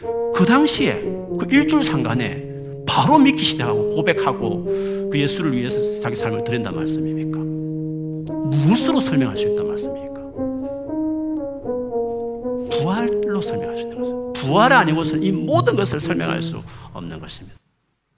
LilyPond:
\new Staff \with { instrumentName = "tuba" } { \time 4/4 \tempo 4 = 116 ais4. gis8 fis8 f8 dis4 | cis2 dis4 gis4 | g8 f8 g2 gis4 | ais4 dis2. |
dis'4 c'4 gis4 cis'4 | c'8 cis'8 dis'4 cis'8 b8 ais4 | b8 ais8 gis4 ais4 b4 | e4 dis4 b,4 e4 | }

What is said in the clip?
그 당시에 그 일주일 상간에 바로 믿기 시작하고 고백하고 그 예수를 위해서 자기 삶을 드린단 말씀입니까? 무엇으로 설명할 수 있단 말씀입니까? 부활로 설명할 수 있는 것은 부활이 아니고서는 이 모든 것을 설명할 수 없는 것입니다.